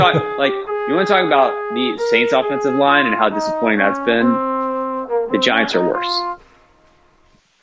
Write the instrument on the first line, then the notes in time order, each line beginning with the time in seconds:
trombone
0.00 G#4
0.43 G4
0.67 G#4
1.98 A#4
2.41 G#4
2.86 F4
3.30 D#4
3.74 C#4
4.20 C4
5.08 A#3
5.28 C4
5.49 C#4
5.72 D#4
5.94 F4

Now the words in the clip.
talk like you want to talk about the Saints offensive line and how disappointing that's been. The Giants are worse.